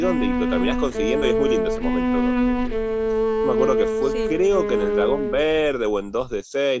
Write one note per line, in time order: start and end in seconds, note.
0.00 0.90 B3
0.94 1.82 A3
1.82 2.70 B3
2.70 4.49 A3
4.51 5.41 G#3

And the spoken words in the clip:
dónde? Y lo terminás consiguiendo, y es muy lindo ese momento donde... Me acuerdo que fue, creo que en el Dragón Verde o en 2 de 6,